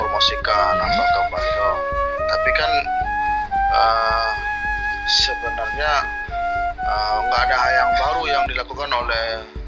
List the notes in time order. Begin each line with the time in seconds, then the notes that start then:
0.00 C#5
0.44 D#5
0.86 F5
1.33 D#5
1.73 C#5
2.17 D#5
2.61 F5
2.83 F#5
3.03 G#5
3.50 G5
3.92 G#5
6.30 F5
6.76 F#5
7.60 F5
8.00 F#5
8.26 F5